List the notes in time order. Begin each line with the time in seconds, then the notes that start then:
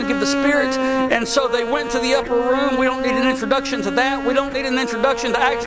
0.00 C#4
0.52 C4
1.12 A#3
2.27 C4
3.38 C#4
4.52 A#3